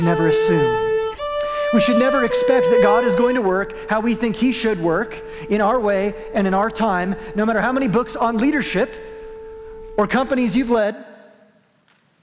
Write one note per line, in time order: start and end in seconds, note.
0.00 1.13 A4
1.18 2.29 D5
2.29 3.42 B4
3.42 10.78 A4